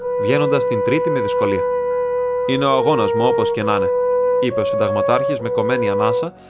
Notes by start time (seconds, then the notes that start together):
0.00 B4
2.69 A#4
3.59 B4
4.49 C#5
5.39 B4